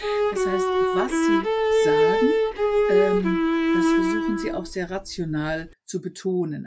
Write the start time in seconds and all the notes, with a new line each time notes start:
0.00 G#4
0.35 F#4
1.10 E4
1.44 A4
2.56 G#4
3.23 E4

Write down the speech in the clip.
Das heißt, was sie sagen, ähm, das versuchen sie auch sehr rational zu betonen.